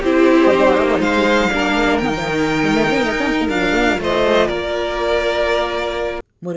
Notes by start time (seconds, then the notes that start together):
0.00 C4 E4 G4 C5
0.51 D#4
0.77 A#3
0.98 G#3 C5 F5
1.52 A#3 D4 A#4
1.97 D#3 G5
2.04 D#4
3.01 D#4
3.48 D4 F4 F5
3.99 A3 C5 D#5
4.47 A#3 A#4 D5